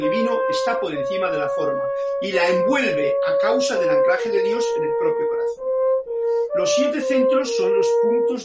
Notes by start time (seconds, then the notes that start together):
0.00 C5
0.93 C#5
2.32 C5
2.80 C#5
3.73 C5
4.17 A#4
5.57 C5
6.06 A#4
6.49 D5
6.99 C5
7.45 A#4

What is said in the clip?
divino está por encima de la forma y la envuelve a causa del anclaje de Dios en el propio corazón. Los siete centros son los puntos